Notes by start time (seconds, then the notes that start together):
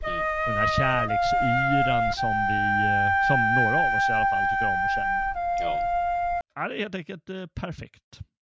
0.02 D#5
1.08 F5
2.16 G5
5.34 F5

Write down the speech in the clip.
Mm. Och den här kärleksyran som vi, eh, som några av oss i alla fall tycker om att känna. Ja. ja det är helt enkelt eh, perfekt.